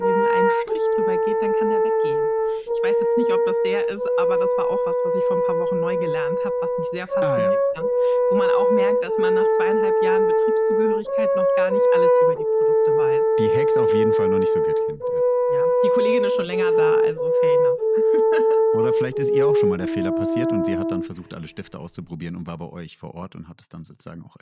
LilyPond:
\new Staff \with { instrumentName = "horn" } { \time 4/4 \tempo 4 = 91 ais'4 a'2. | ais'2 b'2~ | b'2~ b'8. cis''4 b'16~ | b'4.~ b'16 a'2~ a'16~ |
a'8. cis''4 b'4 a'4~ a'16~ | a'2~ a'8. b'4~ b'16~ | b'4 a'4 b'4 a'4~ | a'4 gis'4 e'2 | }